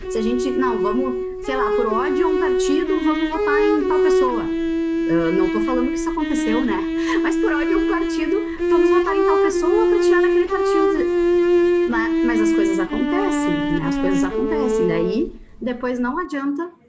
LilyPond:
\new Staff \with { instrumentName = "viola" } { \time 4/4 \tempo 4 = 126 fis'2. gis'4 | fis'2 dis'4 gis'4 | fis'4 e'2.~ | e'4 dis'4 e'2~ |
e'2 f'4 g'4 | f'2 g'4 f'4~ | f'4 e'2 d'4~ | d'4 cis'4 a2 | }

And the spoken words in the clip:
Se a gente, não, vamos, sei lá, por ódio a um partido, vamos votar em tal pessoa. Uh, não estou falando que isso aconteceu, né? Mas por ódio um partido, vamos votar em tal pessoa para tirar aquele partido. De... Né? Mas as coisas acontecem, né? As coisas acontecem. Daí, depois não adianta